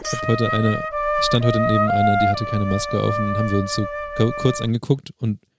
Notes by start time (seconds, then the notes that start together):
0.03 D#5
0.91 D5
1.40 D#5
1.87 F5
2.33 D5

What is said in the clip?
Ich habe heute eine, ich stand heute neben einer, die hatte keine Maske auf und dann haben wir uns so kurz angeguckt und